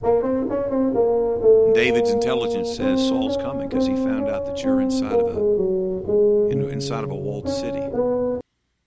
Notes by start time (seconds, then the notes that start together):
0.03 A#3
0.22 C4
0.49 C#4
0.70 C4
0.94 A#3
1.41 A3
1.85 A#3
2.80 C4
3.24 C#4
3.72 C4
4.17 C#4
4.63 C4
5.10 A#3
5.34 G#3
5.57 F#3
6.06 G#3
6.50 C#3
7.44 C#4
7.93 B3